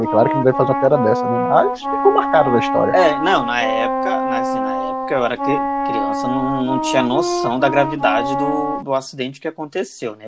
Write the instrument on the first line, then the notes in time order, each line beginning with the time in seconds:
saxophone
0.00 D#4
0.47 C#4
0.89 B3
1.78 C#4
3.55 C4
5.33 C#4
6.64 D#4
7.08 F4
7.55 D#4
7.95 C#4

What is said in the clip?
velho. Claro que não deve fazer uma piada dessa, né? Mas ficou marcado na história. É, não, na época, na, assim, na época eu era cri- criança, não, não tinha noção da gravidade do, do acidente que aconteceu, né?